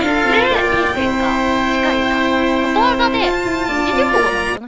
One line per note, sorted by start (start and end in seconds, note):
0.00 0.23 D4
0.00 0.95 F4
0.00 0.49 A4
0.00 0.45 F5
0.23 0.46 C4
0.49 0.95 A#3
0.49 0.95 D5
0.49 3.21 G5
0.95 3.21 C4
0.95 3.20 E4
0.95 3.68 C5
3.20 4.56 F4
3.20 3.44 F4
3.20 4.11 A5
3.44 3.67 E4
3.68 3.91 D4
3.68 4.57 D5
3.91 4.12 C4
4.11 4.57 A#3
4.11 4.57 A#5